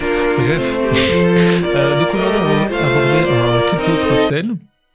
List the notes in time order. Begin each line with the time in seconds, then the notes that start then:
0.00 A#3 D4 F4 A#4
0.55 A3 C4 C5
0.82 G4
1.07 F3 F4 A4
1.61 A#3 A#4 D5
2.14 A3 G4 D#5
2.43 G3
2.68 A3 F4 C5 F5
3.23 A#3 D5
3.51 A#4
3.77 C4 D#4 D#5
4.04 A4